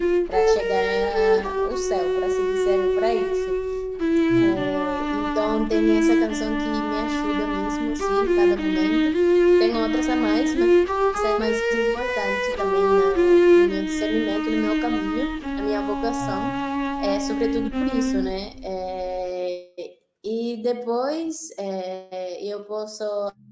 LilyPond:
\new Staff \with { instrumentName = "viola" } { \time 4/4 \tempo 4 = 105 f'8 a'8 ais'4 a'8 g'8 fis'4~ | fis'2. e'4 | d'2 e'4 d'4~ | d'2 g'8 f'8 dis'4 |
f'4 dis'4. f'8 g'8 gis'8 | ais'4 b'4 g'4 f'4 | dis'2. cis'4~ | cis'2. c'4 | }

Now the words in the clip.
para chegar ao céu, para se dizer, no paraíso. Uhum. É, então, tem essa canção que me ajuda mesmo, sim, em cada momento. Tem outras a mais, mas essa é mais importante também na, no meu discernimento, no meu caminho, na minha vocação. Uhum. É, sobretudo por isso, né? É, e depois é, eu posso,